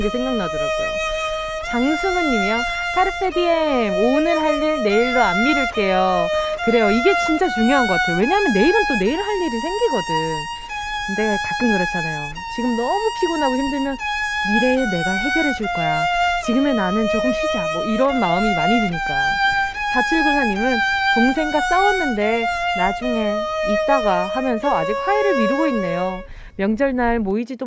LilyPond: \new Staff \with { instrumentName = "violin" } { \time 4/4 \tempo 4 = 73 dis''2 f''2 | dis''2 f''4 dis''4 | f''4 fis''4 gis''4 ais''4~ | ais''4 gis''2 ais''4~ |
ais''4 gis''4 fis''4 f''4 | dis''2 f''4 g''4 | gis''4 g''4 fis''4 f''4 | dis''2 cis''2 | }